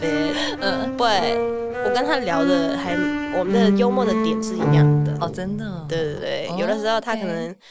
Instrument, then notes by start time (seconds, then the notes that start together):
double bass
0.00 D4
0.57 C4
1.17 A#3
1.73 B3
2.28 C#4
2.87 D4
3.46 G3
4.03 A3
4.63 D3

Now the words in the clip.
bit，嗯，but 我跟他聊的还我们的幽默的点是一样的。哦，真的哦，对对对，哦有的时候他可能